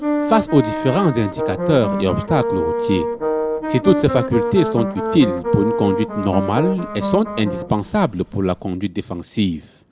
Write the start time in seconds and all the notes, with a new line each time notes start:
0.00 D4
0.47 D#4
1.35 D#3
1.56 F3
1.81 G3
2.06 G#3
2.27 A#3
3.19 D#3
3.60 D#4
3.82 D4
4.07 C4
4.31 A#3
4.53 A3
4.74 G3
4.95 A3
5.18 F3
5.43 A#3
6.07 G#3
6.30 G3
6.53 D#3
6.76 G#3
6.99 G3
7.23 G#3
7.43 F3